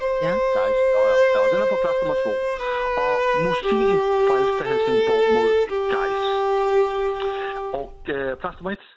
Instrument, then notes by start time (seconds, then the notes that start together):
violin
0.00 C5
2.59 B4
3.62 G4
4.65 A4
5.68 G4